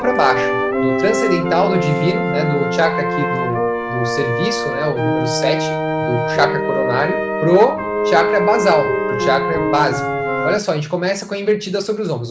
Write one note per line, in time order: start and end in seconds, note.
0.00 0.71 B3
0.00 0.71 D4
0.00 1.40 G4
0.00 0.71 D5
0.71 1.42 C4
0.71 2.84 C4
0.71 1.42 E5
1.40 3.53 F3
1.40 3.52 A4
1.40 2.80 F5
2.80 4.94 F4
2.80 3.51 C5
3.53 4.94 A#3
3.53 7.76 A#4
3.53 4.95 D5
4.94 6.34 D#3
4.94 9.17 D#4
4.94 6.37 G5
6.34 7.76 G3
6.34 7.77 D#5
7.76 8.84 G#3
7.76 10.59 G#4
7.76 9.88 C5
8.84 9.19 G3
9.17 9.54 F3
9.17 9.53 F4
9.55 9.89 D#3
9.55 9.88 D#4
9.88 10.59 C#3
9.88 10.23 C#4
9.88 10.59 F5
10.23 10.59 C4